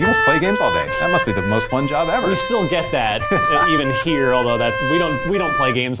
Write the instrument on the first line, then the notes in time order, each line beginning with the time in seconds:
oboe
0.00 A4
0.43 B4
0.86 C5
1.26 B4
1.68 C5
3.19 D5
3.82 C5
4.06 B4
4.47 C5
5.32 D5